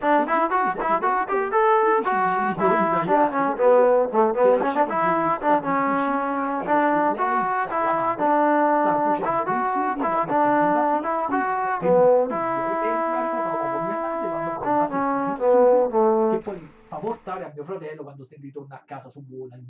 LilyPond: \new Staff \with { instrumentName = "trombone" } { \time 4/4 \tempo 4 = 117 d'8 e'8 fis'8 e'8 fis'8 g'8 a'4 | fis'4 e'4 d'8 cis'8 b4 | a8 b8 cis'16 d'16 e'4 d'8 cis'4~ | cis'4 d'4 fis'4 e'4 |
d'2 e'8 fis'4 e'8 | d'4. e'8 fis'4 b4 | e'1~ | e'8 d'8 cis'4 b4 a4 | }